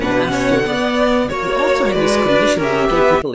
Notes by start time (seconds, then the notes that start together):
0.00 B2 D4 B4 F#5
0.28 C#4 C#5
0.64 B3 D5
1.28 A#3 F#4 C#5
1.92 G#3 B4 D5
2.26 D4
2.55 C#4 G4 A#4
2.62 E5
2.89 B3 B4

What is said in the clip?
and after. But we also had this condition when we gave people